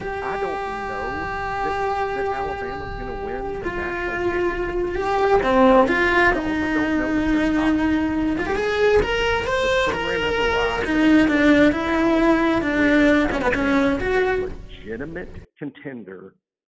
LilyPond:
\new Staff \with { instrumentName = "cello" } { \time 4/4 \tempo 4 = 133 g'1~ | g'1 | f'2. g'4 | c'4 f'4 dis'2~ |
dis'2~ dis'8 f'16 g'16 gis'4 | ais'4 c''4 ais'2 | dis'4 d'4 e'2 | d'4. cis'16 b16 cis'4 fis'4 | }